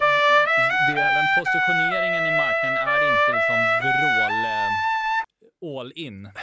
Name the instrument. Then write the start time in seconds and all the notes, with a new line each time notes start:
trumpet
0.00 D5
0.46 E5
0.70 F#5
0.95 G5
1.45 F#5
1.90 E5
2.85 D5
3.32 E5
3.80 F#5
4.28 A5